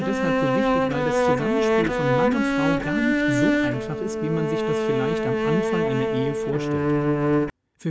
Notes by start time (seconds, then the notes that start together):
0.00 C4
0.91 B3
1.38 A3
1.87 B3
2.32 C#4
2.83 D4
3.72 A3
6.54 D3